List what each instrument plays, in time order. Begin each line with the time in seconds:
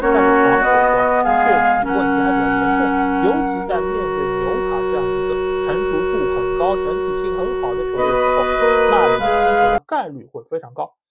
0.00 bassoon A#3, clarinet C#4, oboe F#4, flute C#5
0.62 clarinet B3, bassoon B3, flute D#5
1.23 bassoon G#3, oboe G#4, flute F5
1.81 bassoon F#3, clarinet C#4, oboe A#4
1.87 flute F#5
3.67 clarinet F#4, flute C#5
7.95 bassoon B3, oboe B4, flute D#5
8.59 bassoon A#3
9.18 bassoon G#3, clarinet G#4, flute F5